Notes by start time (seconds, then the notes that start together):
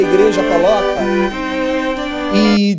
0.00 B3 D4 G4 G5
0.31 A3 C5
0.64 B3 G4 D5
0.98 G3 F4 B4
1.30 C4 D#4 C5
1.95 D4 D5
2.10 B3
2.42 F5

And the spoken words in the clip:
igreja coloca e